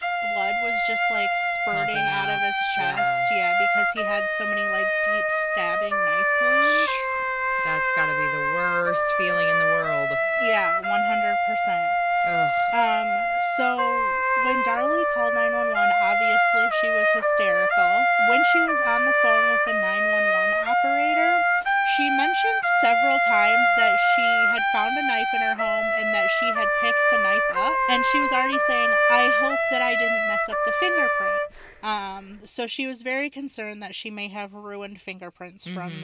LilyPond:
\new Staff \with { instrumentName = "trumpet" } { \time 4/4 \tempo 4 = 61 f''2 g''4 f''4 | dis''2 d''4 c''4~ | c''4 d''4 e''4 f''4~ | f''2 c''4 d''4 |
f''4 dis''8 d''8 f''4 d''4 | dis''4 f''4 g''4 f''4~ | f''4 g''4 e''4 d''4 | c''4 d''4 e''4 d''4 | }